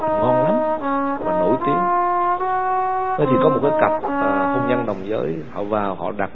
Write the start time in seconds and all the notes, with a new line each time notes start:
0.00 D#4
0.79 C#4
1.20 D#4
1.60 F4
2.39 F#4
3.23 C4
3.60 D#4
4.06 C#4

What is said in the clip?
ngon lắm và nổi tiếng. Thế thì có một cái cặp uh, hôn nhân đồng giới họ vào họ đặt